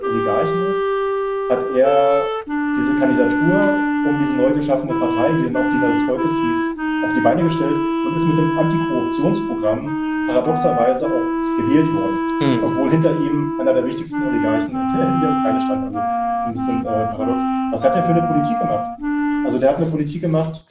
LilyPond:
\new Staff \with { instrumentName = "clarinet" } { \time 4/4 \tempo 4 = 98 g'2. a'4 | d'1 | e'4 d'4 e'4 dis'4 | e'1 |
dis'4 b4 e'2~ | e'2. d'4 | c'2 ais4 c'8 ais8 | c'4 ais2 d'4 | }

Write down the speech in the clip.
Oligarchen ist, hat er diese Kandidatur um diese neu geschaffene Partei, die dann auch Diener des Volkes hieß, auf die Beine gestellt und ist mit dem Antikorruptionsprogramm paradoxerweise auch gewählt worden, mhm. obwohl hinter ihm einer der wichtigsten Oligarchen in der Ukraine stand. Also ist ein bisschen äh, paradox. Was hat er für eine Politik gemacht? Also der hat eine Politik gemacht,